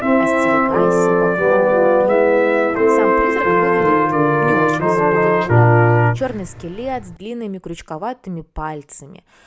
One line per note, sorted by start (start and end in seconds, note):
0.00 1.37 C4
0.00 0.71 C4
0.00 0.68 E4
0.00 0.69 E5
0.70 1.37 F3
0.70 1.38 A4
0.70 2.08 D5
1.37 2.05 G3
1.37 2.73 B3
1.37 1.72 G4
1.72 2.06 F4
2.06 2.74 G#3
2.06 3.42 E4
2.06 2.75 E5
2.75 3.44 A3
2.75 3.43 C4
2.75 4.11 C5
3.42 3.79 F3
3.42 4.80 F4
3.42 4.10 A4
3.80 4.12 D#3
4.10 4.46 D3
4.10 4.78 A#4
4.10 4.80 D5
4.47 4.78 D#3
4.78 5.46 F3
4.78 4.97 D#4
4.78 5.46 A4
4.78 5.49 C5
4.98 5.14 D4
5.14 5.48 D#4
5.46 6.17 A#2
5.46 6.16 D4
5.46 6.14 F4
5.46 6.17 A#4